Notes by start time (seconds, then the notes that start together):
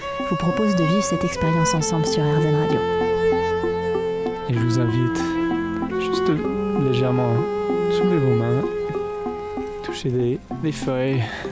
0.00 C#5
1.35 B4
1.79 A4
4.54 E4
5.90 F#4
6.36 G#4